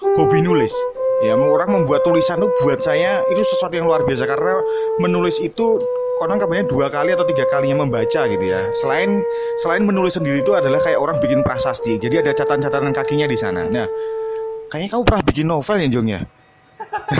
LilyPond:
\new Staff \with { instrumentName = "horn" } { \time 4/4 \tempo 4 = 130 g'4 a'8 b'8 c''4. b'8 | c''4 b'4 c''2 | b'4 a'2. | b'2. c''4~ |
c''4 ais'2.~ | ais'4. c''8 cis''8 c''4. | d''4 c''8 ais'8 a'2~ | a'1 | }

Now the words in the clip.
hobi nulis. Ya, orang membuat tulisan itu buat saya itu sesuatu yang luar biasa karena menulis itu konon kabarnya dua kali atau tiga kalinya membaca gitu ya. Selain selain menulis sendiri itu adalah kayak orang bikin prasasti. Jadi ada catatan-catatan kakinya di sana. Nah, kayaknya kamu pernah bikin novel ya Jong ya?